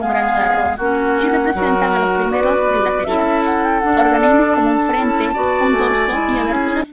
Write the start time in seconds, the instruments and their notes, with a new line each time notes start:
0.00 bassoon G#3, clarinet B3, oboe G#4, flute F5
0.76 bassoon A#3, clarinet C#4, oboe F#4, flute F#5
1.53 bassoon F#3, clarinet F#4, oboe A#4
2.31 bassoon B3, oboe B4, flute D5
3.03 bassoon C#4, clarinet E4, oboe A4, flute E5
3.44 flute F#5
3.63 flute G5
3.79 clarinet D4, bassoon D4, flute F#5
4.20 flute D5
4.56 flute A5
4.96 bassoon C#4, clarinet E4
5.33 bassoon B3, clarinet F#4, oboe D5
5.70 bassoon A3, flute G#5
6.10 bassoon G#3, clarinet E4
6.47 bassoon C#4, oboe G#4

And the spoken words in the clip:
un grano de arroz y representan a los primeros bilaterianos, organismos con un frente, un dorso y aberturas